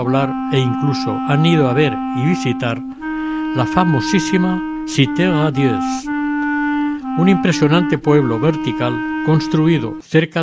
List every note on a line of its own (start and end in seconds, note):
0.00 2.97 C4
2.97 4.97 D#4
5.00 5.50 D4
5.50 6.00 C4
6.02 7.00 D4
7.00 7.48 C4
7.48 7.98 D4
8.03 10.00 D#4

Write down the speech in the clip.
hablar e incluso han ido a ver y visitar la famosísima Cité Radieuse, un impresionante pueblo vertical construido cerca